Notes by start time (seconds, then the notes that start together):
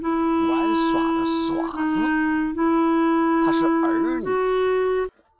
0.00 E4
1.72 D#4
2.54 E4
4.22 F#4